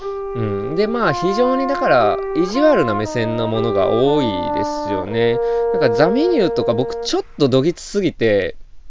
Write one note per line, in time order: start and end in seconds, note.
0.00 1.02 G4
1.02 1.99 F4
1.99 2.50 G4
2.53 3.03 F4
3.03 3.53 D#4
3.53 4.04 G4
4.04 5.06 D4
5.07 7.10 A#3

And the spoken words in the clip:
うん。で、まあ非常にだから意地悪な目線のものが多いですよね。なんかザメニューとか僕ちょっとどぎつすぎて、